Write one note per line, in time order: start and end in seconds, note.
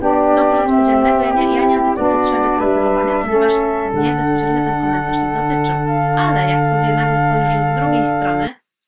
0.00 0.65 B3
0.00 0.64 D4
0.00 1.96 G4
0.00 0.68 D5
0.64 1.29 C4
0.64 1.95 C4
0.64 1.30 E5
1.30 1.96 E4
1.30 1.95 G4
1.95 2.62 B3
1.95 3.27 D4
1.95 2.58 F#4
1.95 2.60 D5
2.58 3.26 G3
2.58 3.23 B4
2.58 3.90 E5
3.26 3.91 A3
3.26 3.93 C#4
3.26 8.47 A4
3.93 7.82 D3
3.93 8.47 D4
3.93 5.87 F#5
5.87 8.47 F5
7.82 8.47 D4